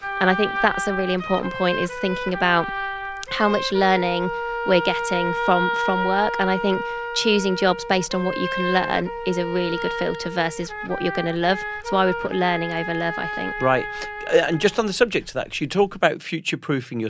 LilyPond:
\new Staff \with { instrumentName = "oboe" } { \time 4/4 \tempo 4 = 128 g'2~ g'8 dis''8 c''4 | b'4 g'2 c''4 | ais'1~ | ais'1~ |
ais'4~ ais'16 c''2 ais'8.~ | ais'2~ ais'8. gis'8 g'8.~ | g'16 gis'4 ais'4 gis'4.~ gis'16~ | gis'1 | }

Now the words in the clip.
And I think that's a really important point is thinking about how much learning we're getting from from work and i think choosing jobs based on what you can learn is a really good filter versus what you're going to love so i would put learning over love i think Right. Uh, And just on the subject of that, 'cause you talk about future proofing your